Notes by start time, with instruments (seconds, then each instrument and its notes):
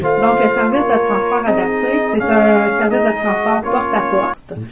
0.00 tuba A3, trombone F4, horn C5, trumpet F5
0.72 tuba A#3, horn A#4, trumpet C#5
1.44 tuba C4, trombone D#4, horn G#4, trumpet D#5
2.19 trombone C#4, tuba C#4, trumpet F5
2.89 tuba G#3, trombone D#4, trumpet D#5
3.26 trombone F#4
3.62 tuba A#3, horn C#4, trombone F4, trumpet C#5